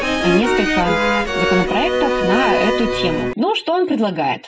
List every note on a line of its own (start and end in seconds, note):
0.00 0.21 C4
0.00 0.22 D#4
0.00 0.39 D#5
0.00 0.42 G#5
0.21 0.42 C#4
0.21 0.42 F4
0.39 0.85 D#4
0.39 0.63 F#4
0.39 0.60 A#4
0.39 0.85 F#5
0.63 0.83 D#4
0.63 0.83 D#5
0.83 1.25 G#3
0.83 1.25 G#4
0.83 1.24 B4
0.83 1.26 F5
1.25 1.65 A#3
1.25 3.33 F#4
1.25 1.67 C#5
1.25 1.66 F#5
1.65 2.90 B3
1.65 3.33 B4
1.65 3.33 D#5
2.91 3.33 B2